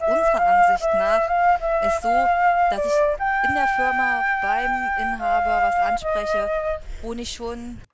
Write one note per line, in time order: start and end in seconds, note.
0.00 0.38 E5
0.38 0.78 F5
0.80 1.28 E5
1.28 1.58 F5
1.60 2.00 E5
2.01 2.75 F5
2.75 3.16 D5
3.19 5.19 G5
5.19 5.99 F5
6.01 6.81 D#5